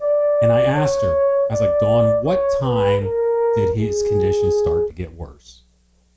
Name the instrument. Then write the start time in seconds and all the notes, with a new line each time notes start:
horn
0.00 D5
0.74 C#5
1.51 D5
2.25 C#5
2.63 B4
3.01 A#4
3.78 G#4